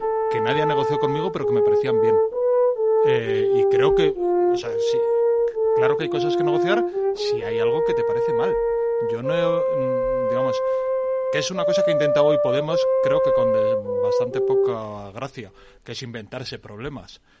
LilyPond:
\new Staff \with { instrumentName = "horn" } { \time 4/4 \tempo 4 = 130 a'2. gis'4 | a'4 b'4 a'4 g'4~ | g'4 f'4 ais'2 | a'4 f'2 g'8 gis'8 |
ais'1 | c''1~ | c''4 d''2~ d''8 c''8~ | c''2 b'4 g'4 | }